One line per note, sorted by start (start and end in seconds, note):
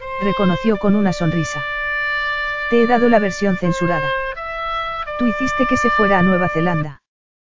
0.00 0.72 C5
0.73 3.62 D5
3.63 4.35 C5
4.35 5.05 E5
5.05 6.84 D5